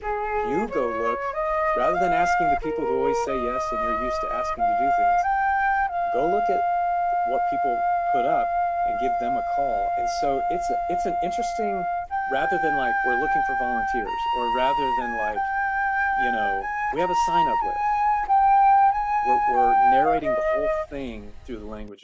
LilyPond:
\new Staff \with { instrumentName = "flute" } { \time 4/4 \tempo 4 = 92 gis'4 cis''4 dis''4 f''4 | ais'4 dis''2 f''4 | g''4 f''2.~ | f''1~ |
f''2~ f''8 g''4.~ | g''4. ais''4. gis''8 g''8~ | g''4. gis''8 ais''4 gis''4 | g''4 gis''4 g''8. f''16 dis''4 | }